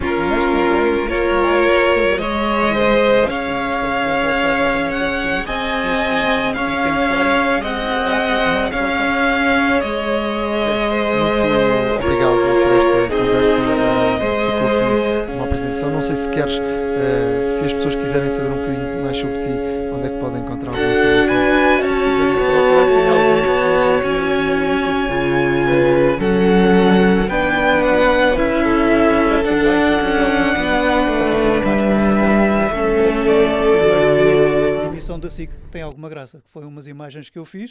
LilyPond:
<<
  \new Staff \with { instrumentName = "violin" } { \time 4/4 \tempo 4 = 55 ais'4 cis''4 dis''4 f''4~ | f''8 fis''8 gis''4 f''4 fis''4 | f''4 dis''2 cis''4 | dis''2 f''2~ |
f''2. fis''8 gis''8 | a''2 gis''2 | fis''4 g''8 fis''8 e''4 fis''4~ | fis''4 e''4. d''4. | }
  \new Staff \with { instrumentName = "violin" } { \time 4/4 f'4 ais'4 cis''8 c''8 cis''4~ | cis''4 dis''4 cis''4 dis''4 | cis''2 c''4 ais'4 | gis'8 ais'8 c''4 cis''2~ |
cis''2. a'8 b'8 | cis''2.~ cis''8 b'8 | a'4 b'4~ b'16 a'4.~ a'16 | b'2 a'2 | }
  \new Staff \with { instrumentName = "viola" } { \time 4/4 cis'4 f'4 gis'2~ | gis'1~ | gis'2. f'4 | dis'4 gis'2.~ |
gis'2. fis'4~ | fis'2. f'4 | cis'4 d'4 e'4 d'4~ | d'2 cis'4 fis'4 | }
  \new Staff \with { instrumentName = "cello" } { \time 4/4 ais2 gis4 cis'4~ | cis'4 c'4 cis'4 c'4 | cis'4 gis2 ais4 | c'4 gis4 cis'2~ |
cis'2. d'4 | cis'8 b8 a8 b8 cis'4 cis4 | fis4 b4 cis'4 d'8 cis'8 | b8 a8 g4 a4 d4 | }
>>